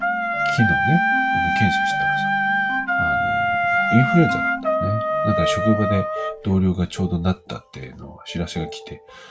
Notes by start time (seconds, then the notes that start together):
0.00 F5
0.58 G5
2.86 F5
4.64 D#5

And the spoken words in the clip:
昨日ね、検査したらさ、あの、インフルエンザだったね。なんか職場で同僚がちょうどなったっていうのを知らせが来て、